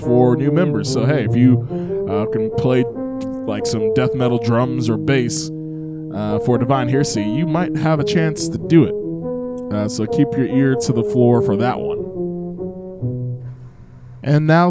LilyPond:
\new Staff \with { instrumentName = "tuba" } { \time 4/4 \tempo 4 = 143 dis4 d4 c4 ais,4 | f8 g8 a4 ais4 c'4~ | c'8 ais8 a4 ais4 dis4~ | dis2. ais8 c'8 |
d'8 ais8 dis'4 dis4 gis4 | e8 fis8 gis8 e8 b2 | ais4 b8 ais8 gis4 g4 | gis8 fis8 f4 fis4 b,4 | }